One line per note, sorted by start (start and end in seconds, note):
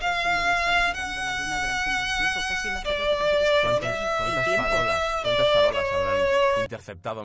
0.00 0.94 F5
0.94 2.84 F#5
2.84 3.80 D5
3.81 5.24 E5
5.24 5.71 D5
5.72 6.66 C#5